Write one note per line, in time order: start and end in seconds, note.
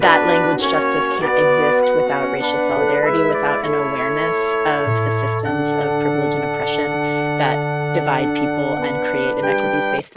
0.00 0.60 B3
0.00 0.59 D4
0.00 2.40 F#4
0.00 0.60 B4
0.59 1.21 A#3
0.59 1.19 C#4
0.59 1.20 C#5
1.20 2.10 B3
1.20 2.73 B3
1.20 1.81 D5
1.82 3.03 F#5
2.10 2.39 C#4
2.39 2.99 D4
2.39 3.61 B4
2.74 3.05 A3
3.04 3.64 G#3
3.04 5.43 E4
3.04 3.33 E5
3.33 3.62 D5
3.62 4.84 A3
3.62 8.79 A4
3.62 5.44 C#5
4.84 5.45 A2
5.43 8.18 D3
5.43 9.97 D4
5.43 9.37 F#5
8.18 8.77 D4
8.77 9.37 B3
8.77 9.99 B4
9.41 9.99 G3
9.41 9.99 G5